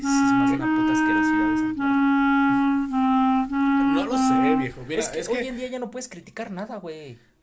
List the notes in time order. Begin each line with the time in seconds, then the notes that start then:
0.00 C#4
0.58 D#4
1.74 C#4
2.88 C4
3.47 C#4
4.08 C4